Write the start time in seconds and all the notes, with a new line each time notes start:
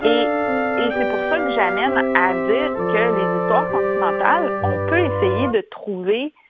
0.00 D4 A4 D5 F5
0.47 C4
0.90 B3 G4 G5
1.37 F5
1.85 C4 C5 E5
2.74 F3 A4 D5
3.69 G3 G4
4.60 G2 B4
5.08 F4